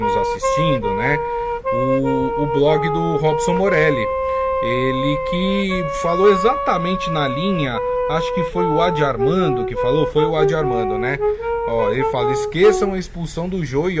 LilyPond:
\new Staff \with { instrumentName = "saxophone" } { \time 4/4 \tempo 4 = 148 ais'4 c''4 ais'2 | c''4 ais'4. gis'4. | ais'4 c''2.~ | c''2 cis''2~ |
cis''2. b'4~ | b'4 a'4. g'8 fis'4 | b'4 a'8 g'8 fis'4. gis'8 | ais'4 b'8 a'8 gis'4 fis'4 | }